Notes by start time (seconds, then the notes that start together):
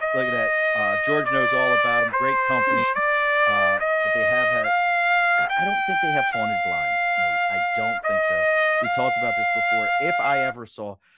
0.00 D#5
1.25 D5
2.12 C5
2.94 D5
3.79 D#5
4.63 F5
5.49 G5
6.32 F5
8.03 D#5
8.83 F5